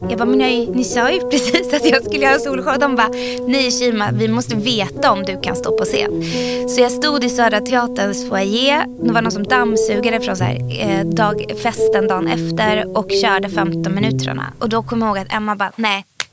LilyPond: \new Staff \with { instrumentName = "tuba" } { \time 4/4 \tempo 4 = 133 fis8 gis8 ais8 fis8 b2 | ais8 gis8 ais8 fis8 b2~ | b4 b,4 cis4 cis'4 | b8 a8 gis8 e8 b2~ |
b1 | e8 fis8 gis8 a8 b4 b,4 | e4 gis4 a4 e4 | fis4 g4 e4 c4 | }